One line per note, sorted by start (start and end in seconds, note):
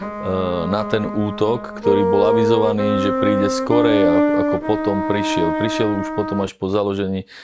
0.00 1.82 G#3
1.82 2.74 A#3
2.76 3.68 C4
3.68 4.60 D4
4.61 6.46 D#4